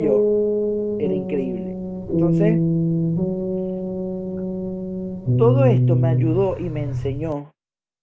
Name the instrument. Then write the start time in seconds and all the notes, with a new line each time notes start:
tuba
0.00 G#3
1.02 F#3
2.11 E3
3.16 F#3
5.26 B2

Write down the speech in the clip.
yo, era increíble. Entonces, todo esto me ayudó y me enseñó